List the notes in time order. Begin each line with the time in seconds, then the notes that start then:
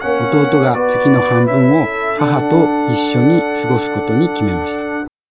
0.00 A#3 C#4 C#5 F#5
0.73 B3 F#4 B4 D5
1.44 C#4 E4 E5
1.82 A4
2.16 D4 F#5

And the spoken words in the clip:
弟が月の半分を母と一緒に過ごすことに決めました。